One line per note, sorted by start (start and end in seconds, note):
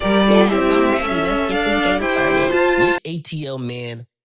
0.00 0.52 G3
0.00 0.25 G4
0.00 0.26 A#4
0.00 0.48 D5
0.27 0.50 F4
0.27 0.49 A4
0.48 1.02 C4
0.48 1.00 E4
0.48 0.99 G4
0.48 1.48 E5
1.00 1.51 C#4
1.00 1.99 A4
1.00 1.52 E5
1.50 1.99 D4
1.50 2.00 D5
1.50 2.00 F5
1.99 2.49 E4
1.99 2.49 G4
1.99 2.98 C5
1.99 2.49 G5
2.49 2.98 F4
2.49 2.98 A5